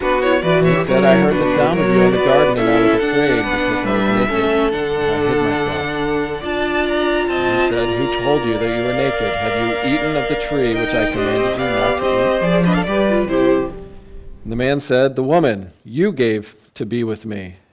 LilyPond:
<<
  \new Staff \with { instrumentName = "violin" } { \time 4/4 \tempo 4 = 140 b'8 cis''8 d''8 e''8 cis''4 b'4 | cis''4 d''4 e''4 fis''4~ | fis''4 e''2 fis''4~ | fis''2. a''4 |
ais''4 a''4 ais''2 | f''1~ | f''4 g''4 dis''4 f''4 | dis''4 d''8 dis''16 f''16 d''4 c''4 | }
  \new Staff \with { instrumentName = "violin" } { \time 4/4 fis'4 b'8 cis''8 ais'4 fis'4 | ais'4 b'4 a'2 | b'2 a'2~ | a'2. d''4~ |
d''4 dis''4 d''2~ | d''1~ | d''4 dis''4 g'4 d''4 | c''4. b'16 a'16 b'4 g'4 | }
  \new Staff \with { instrumentName = "viola" } { \time 4/4 d'8 e'8 fis'8. g'16 fis'8 e'8 d'4 | fis'2 e'4 d'4~ | d'2 cis'4 d'4~ | d'2. f'4~ |
f'1 | ais'1~ | ais'2 c''4 g'4~ | g'4 gis'8 d'8 g'8 f'8 e'4 | }
  \new Staff \with { instrumentName = "cello" } { \time 4/4 b4 e4 fis4 b,4 | fis4 b4 cis'4 d'4 | b4 g4 a4 d4~ | d2. d'4~ |
d'4 c'4 ais2~ | ais1~ | ais4 dis'4 d'8 c'8 b4 | c'4 f4 g4 c4 | }
>>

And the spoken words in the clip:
And he said, I heard the sound of you in the garden, and I was afraid because I was naked and I hid myself. And he said, Who told you that you were naked? Have you eaten of the tree which I commanded you not to eat? And the man said, The woman you gave to be with me,